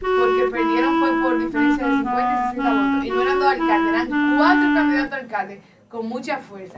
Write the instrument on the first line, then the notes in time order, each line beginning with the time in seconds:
clarinet
0.01 F#4
0.53 E4
1.52 D4
1.78 C#4
2.03 B3
2.54 C#4
3.06 F#4
3.55 E4
4.08 D4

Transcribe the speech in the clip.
porque perdieron fue por diferencia de 50 y 60 votos. Y no eran dos alcaldes, eran cuatro candidatos a alcalde con mucha fuerza.